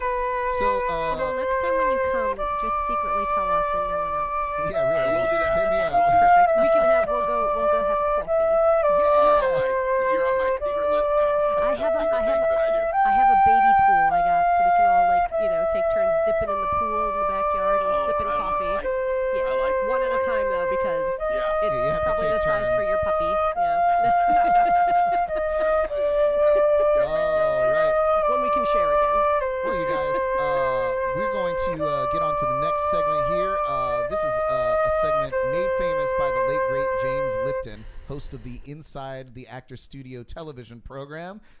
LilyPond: \new Staff \with { instrumentName = "flute" } { \time 4/4 \tempo 4 = 51 b'4 c''4 d''2 | e''4 f''8 e''8 d''4 e''8 d''8 | c''4 d''4 e''4 g''4 | f''4 e''4 d''2 |
c''2 dis''2 | f''4. dis''8 d''4 dis''4 | d''4 c''2 d''4~ | d''4 dis''4 c''2 | }